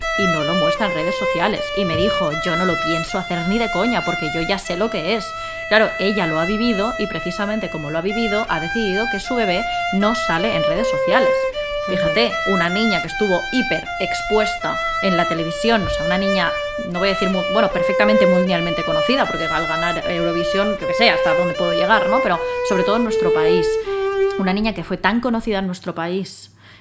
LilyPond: \new Staff \with { instrumentName = "violin" } { \time 4/4 \tempo 4 = 78 e''8 d''8 c''4 d''4 e''4 | f''2 e''2~ | e''2~ e''8 f''8 g''4 | f''4 e''8 d''8 c''4 d''4 |
e''8 f''8 g''4 f''4 e''4 | d''2 e''8 d''8 c''4 | d''4 e''4 d''4 c''4 | d''8 c''8 b'4 a'4 g'4 | }